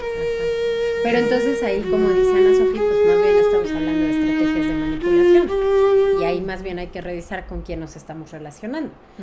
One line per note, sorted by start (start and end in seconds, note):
0.00 1.82 A#4
1.83 2.74 F#4
2.76 3.64 G#4
3.64 5.00 D#4
5.01 5.47 F4
5.47 6.38 G4